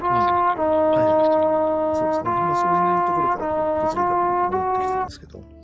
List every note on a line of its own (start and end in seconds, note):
0.00 0.56 F4
0.56 2.25 D#4
2.25 3.38 F4
3.39 3.95 D#4
3.95 4.51 F4
4.51 5.08 F#4